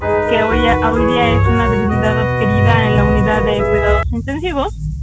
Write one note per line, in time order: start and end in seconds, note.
0.00 0.48 G#3
0.00 0.48 D#4
0.00 0.24 G#4
0.00 0.96 B4
0.26 0.49 A#4
0.48 0.96 D#3
0.48 0.95 F#4
0.48 1.43 B4
0.95 1.43 E3
0.95 1.42 G#4
0.95 1.88 C#5
1.43 1.90 F#3
1.43 3.57 F#4
1.43 1.91 A#4
1.88 3.07 B2
1.88 4.03 B4
1.88 3.55 D#5
3.07 3.31 B3
3.33 3.57 A#3
3.57 4.03 G#3
3.57 4.03 G#4
3.57 4.03 E5